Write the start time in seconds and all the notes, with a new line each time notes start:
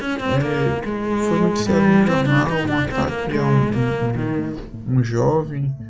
0.00 C#4
0.19 C4
0.41 A#3
0.85 G#3
1.66 G3
2.07 C4
2.25 D4
2.49 D#4
2.68 D4
2.90 C4
3.08 A#3
3.31 G#3
3.72 A#3
4.15 D#3